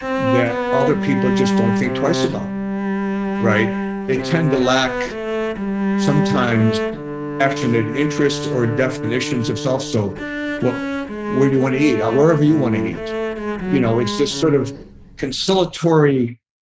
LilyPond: \new Staff \with { instrumentName = "cello" } { \time 4/4 \tempo 4 = 130 c'4 b4 g2 | c4 g2.~ | g4 c4 c'8 b8 a4 | g2 a4 d4~ |
d1~ | d2 d'4 cis'4 | gis4 a2 a,4 | a4 gis8 fis8 gis4 cis4 | }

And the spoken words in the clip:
that other people just don't think twice about right they tend to lack sometimes passionate interest or definitions of self so what where do you want to eat uh, wherever you want to eat you know it's this sort of conciliatory